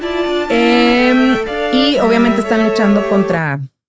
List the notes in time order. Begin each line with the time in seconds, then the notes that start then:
0.00 E4 F4 D5 A5
0.27 D4
0.48 C#4 E4 E5
0.96 A3 A4 G5
1.46 D4 D5 F5
1.94 G3 A#4 E5
2.42 A3 A4 C#5
2.90 G4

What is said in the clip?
Em, y obviamente están luchando contra